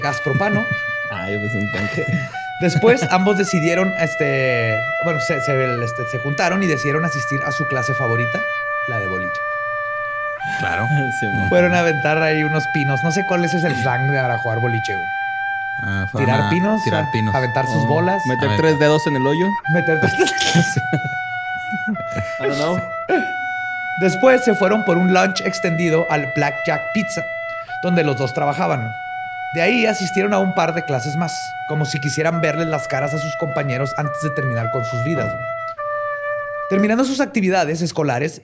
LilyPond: \new Staff \with { instrumentName = "trumpet" } { \time 4/4 \tempo 4 = 52 d''4 e''4 fis''4 e''4~ | e''4 d''2.~ | d''4 g''2.~ | g''2 a''2 |
ais''4 g''4 fis''4 e''4 | fis''2 e''2 | fis''1 | e''4. d''8 e''4 d''4 | }